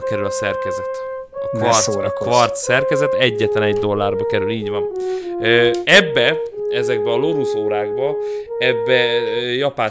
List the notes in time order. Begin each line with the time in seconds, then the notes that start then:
0.00 C5
1.33 C#5
2.63 C5
3.24 G#4
3.92 A#4
4.58 G#4
4.90 F#4
5.21 F4
5.89 A#4
6.52 G#4
8.46 A#4